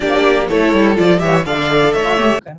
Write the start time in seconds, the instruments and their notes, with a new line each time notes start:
0.00 cello A#3, viola D4, violin G4 D5
0.47 cello A3, viola E4, violin A4 C#5
0.72 cello G3
0.95 cello F3, viola F4, violin D5
1.18 cello E3, viola G4, violin C#5 E5
1.45 cello D3, viola A4, violin D5 F5
1.92 cello A3, violin C#5 E5
2.19 viola G4